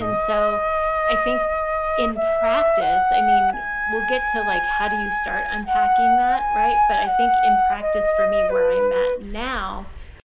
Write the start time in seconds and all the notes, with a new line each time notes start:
0.00 D#5
2.15 E5
2.80 F#5
3.52 G#5
5.64 F#5
6.35 G#5
7.05 F#5
7.80 D#5
8.49 B4